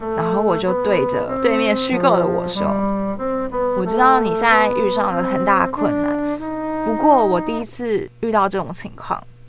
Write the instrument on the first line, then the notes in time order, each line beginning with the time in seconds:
bassoon
0.00 A3
0.64 B3
1.27 C4
1.90 F3
2.54 G3
3.17 C4
3.50 B3
3.84 A3
4.47 B3
5.09 C4
5.76 D4
6.39 D#4